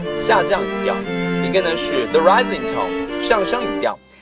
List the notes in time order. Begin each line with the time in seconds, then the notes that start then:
0.00 D3 A3 F4 D5
0.51 G3 A#3 G4 E5
1.02 F3 C4 A4 F5
1.55 A#3 F4 D5
1.79 A3 D4
2.04 A#4 E5
2.10 G3
2.54 A3 C#4
2.60 A4
2.82 A#3
3.08 D4 F4 D5
3.32 E4 G4
3.59 D4